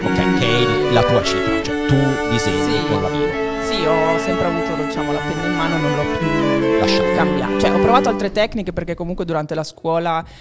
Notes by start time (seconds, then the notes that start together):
0.00 F#3 C#4 A#4 F#5
0.39 A#3 F#4 C#5
0.80 B3 B4 D5
1.02 G4
1.20 C#4 F#4 A4 E5
1.44 E4
1.62 D4 F#5
2.49 D3
3.29 A3 C#4 E5
4.95 D3 D4 F#5
5.39 D4
5.57 C#4
5.75 B3 B4
6.01 A3
6.19 G#3 E4 E5
6.41 D5
6.59 A3 A4 C5
6.83 G3
7.00 F#3 D4
7.44 G3 G4 B4